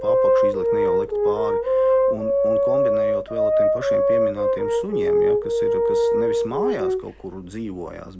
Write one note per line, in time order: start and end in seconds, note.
0.00 0.53 C5
0.53 1.07 A#4
1.08 1.35 G#4
1.35 1.62 A#4
1.62 2.16 C5
2.17 3.25 C#5
3.27 3.79 D#5
3.79 4.33 C#5
4.35 4.58 C5
4.58 4.85 A#4
4.88 5.42 G#4
5.42 6.50 A#4
6.51 6.76 G#4
6.76 7.03 F#4